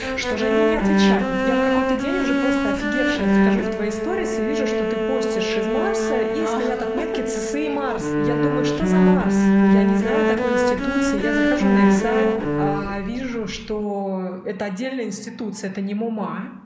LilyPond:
\new Staff \with { instrumentName = "cello" } { \time 4/4 \tempo 4 = 150 c'8 b8 a4 g4 c'4~ | c'4 cis'2 d'4 | g4 a2.~ | a1~ |
a1 | d2 fis4 g4~ | g4 a4 b4 cis'4 | d'4 g4 a4 d4 | }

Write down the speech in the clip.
Что же они мне отвечают? Я в какой-то день уже просто офигевшая захожу в твои сторис и вижу, что ты постишь из Марса и а. стоят отметки ЦСИ и Марс. Я думаю, что за Марс? Я не знаю такой институции. Я захожу на их сайт, а вижу, что это отдельная институция, это не МУМА.